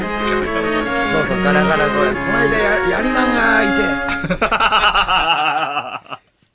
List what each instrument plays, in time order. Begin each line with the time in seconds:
0.00 cello G#3 G#4, oboe C5 D#5
0.22 cello F#4
0.44 cello A3 E4, oboe C#5
0.62 cello D#4, oboe D#5
0.83 cello A#3 C#4, oboe F5
1.05 cello G#3
1.27 cello F#3 A#4, oboe D#5
1.52 oboe C5
1.62 oboe A#4
1.71 cello G#3 G#4, oboe C5
1.90 cello F#4
2.12 cello C#3 F4, oboe G#4 C#5
2.57 cello A#3 F#4, oboe A#4
2.88 cello F4
2.97 cello C4 D#4, oboe G#4 D#5
3.41 cello C#4, oboe F5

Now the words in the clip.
ガラガラ声だしな。そうそう、ガラガラ声。この間や、やりまんがいて、とか。